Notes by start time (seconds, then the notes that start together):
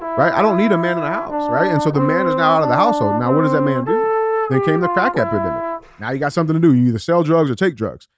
0.00 E4
1.29 D4
1.95 C4
2.59 D4
3.23 C4
3.86 A4
4.50 G4
4.82 F4
5.16 E4